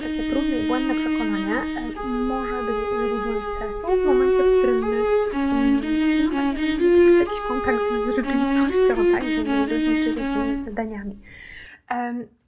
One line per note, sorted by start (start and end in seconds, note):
0.00 1.94 D#4
1.96 3.87 G#4
3.87 4.82 F#4
4.82 5.30 G#4
5.32 5.80 C#4
5.82 6.30 D#4
6.31 6.55 C#4
6.56 6.79 D#4
6.79 7.26 F4
7.26 8.22 G#4
8.24 8.69 C#4
8.69 8.93 F#4
8.96 9.20 F4
9.21 9.45 D#4
9.45 9.68 C#4
9.68 10.16 D#4
10.17 10.65 C#4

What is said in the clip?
takie trudne i błędne przekonanie może być źródłem stresu w momencie, w którym my no, będziemy mieli po prostu jakiś kontakt z rzeczywistością, tak? z innymi ludźmi czy z jakimiś zadaniami.